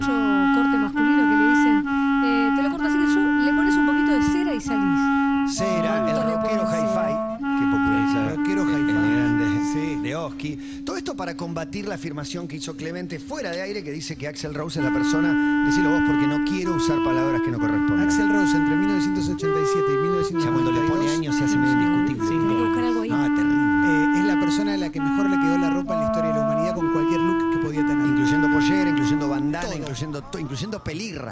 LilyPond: \new Staff \with { instrumentName = "clarinet" } { \time 4/4 \tempo 4 = 65 cis'4 d'4 cis'4 d'4~ | d'4 cis'4 a2 | cis'4 d'2 cis'4~ | cis'1 |
d'2 e'4 d'4~ | d'4 g'4 e'4 d'4 | e'4 d'2 cis'4 | a4 e'4 d'2 | }